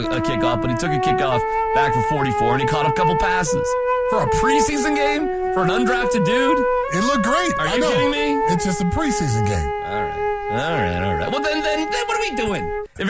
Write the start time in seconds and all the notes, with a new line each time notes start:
0.02 E4
0.83 F#4
1.30 A4
2.14 G#4
2.58 A4
3.45 B4
4.26 A4
4.71 G#4
5.16 F#4
6.01 B4
6.83 C#5
7.69 B4
8.15 A4
8.56 G#4